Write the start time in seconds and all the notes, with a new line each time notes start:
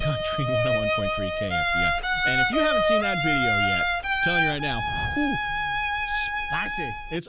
0.00 D#5
1.50 F5
2.02 F#5
2.52 D#5
3.01 F5
4.02 G5
4.58 G#5